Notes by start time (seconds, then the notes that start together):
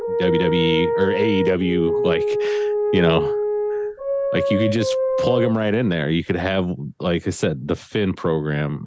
0.00 A#4
1.59 G#4
3.97 C#5
4.77 C5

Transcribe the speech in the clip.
WWE or AEW, like, you know, like you could just plug them right in there. You could have, like I said, the Finn program.